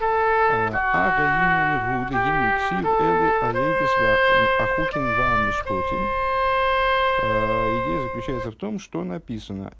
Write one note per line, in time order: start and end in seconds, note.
0.00 0.71 A4
0.72 2.11 F#4
2.11 2.82 G4
2.83 3.54 A4
3.54 4.92 C5
4.92 5.62 D5
5.65 8.47 C5